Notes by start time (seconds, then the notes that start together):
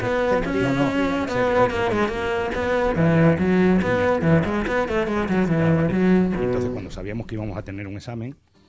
0.00 B3
0.44 C#4
1.28 B3
1.70 A#3
1.91 G#3
2.08 A#3
2.54 B3
2.95 E3
3.38 F#3
3.81 B3
4.22 E3
4.44 G#3
4.67 B3
4.88 A3
5.07 G#3
5.28 F#3
5.48 E3
5.90 F#3
6.35 B2